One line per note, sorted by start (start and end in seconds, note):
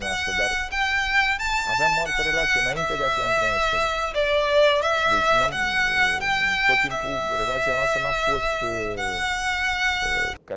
0.01 0.70 F#5
0.71 1.39 G5
1.39 2.05 A5
2.05 2.74 F#5
2.76 4.13 E5
4.14 4.82 D5
4.82 5.50 E5
5.51 6.20 F#5
6.20 6.89 G5
6.90 8.97 E5
8.97 10.34 F#5